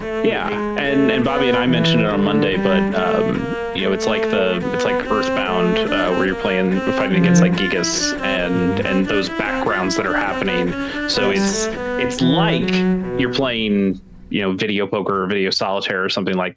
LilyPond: \new Staff \with { instrumentName = "cello" } { \time 4/4 \tempo 4 = 143 a4 gis4 a4 b4 | e4 d4 g4 a4 | ais4 a2 b4 | c'4 a4 d'8 c'8 ais4 |
c'4 f4 f'8 e'8 d'8 c'8 | ais4 c'8 d'8 e'8 c'8 f'8 e'8 | d'8 c'8 b8 cis'8 d'8 b8 g8 a8 | b4 e4 fis4 b,4 | }